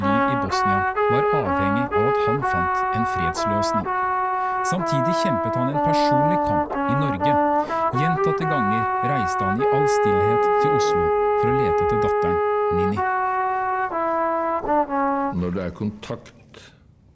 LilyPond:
\new Staff \with { instrumentName = "trombone" } { \time 4/4 \tempo 4 = 125 cis'4 fis'4 gis'4 cis'4 | gis'4 fis'2 e'4 | fis'2 e'2 | d'2 cis'4 d'4 |
e'8 fis'8 g'8 fis'2~ fis'8 | gis'1~ | gis'2. fis'4~ | fis'4 e'4. d'8 cis'4 | }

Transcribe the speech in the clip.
liv i Bosnia var avhengig av at han fant en fredsløsning. Samtidig kjempet han en personlig kamp i Norge. Gjentatte ganger reiste han i all stillhet til Oslo for å lete etter datteren Nini. Når det er kontakt,